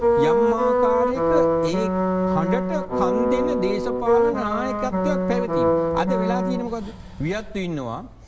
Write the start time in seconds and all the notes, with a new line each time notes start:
0.00 A#3
0.56 B3
1.14 E3
1.71 F#3
2.88 B2
4.04 A#3
4.32 G#3
4.90 F#3
5.46 E3
6.05 F#3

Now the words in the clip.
යම්මාකාරයක ඒ හඬට කන් දෙන්න දේශපාලන නායකත්වයක් පැවතීම. අද වෙලා තියෙනමකොද වියත්තු ඉන්නවා